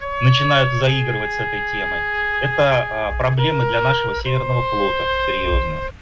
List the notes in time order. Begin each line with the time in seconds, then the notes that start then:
0.00 C#5
0.85 G#4
3.37 A#4
4.24 C5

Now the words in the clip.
начинают заигрывать с этой темой это а, проблемы для нашего Северного флота, серьезно.